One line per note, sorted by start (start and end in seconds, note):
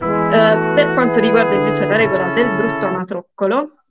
0.00 1.48 E3
0.00 0.50 G#3
0.00 0.99 B3
0.00 0.50 E4
0.50 0.99 A3
0.50 1.00 F#4
0.99 1.97 B3
0.99 2.99 E4
0.99 1.98 G#4
1.48 1.98 D3
1.97 2.99 C#3
1.97 2.97 C#4
1.97 2.98 A4